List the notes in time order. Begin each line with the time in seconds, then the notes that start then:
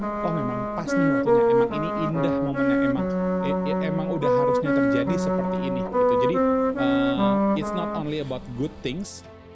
0.00 G#3
0.85 C#4
1.24 A#3
1.69 G#3
2.13 C#3
2.52 C#4
2.96 F#3
4.20 B3
4.62 C#4
5.06 F#3
5.91 B3
6.32 C4
6.74 C#4
7.16 G3
7.60 G#3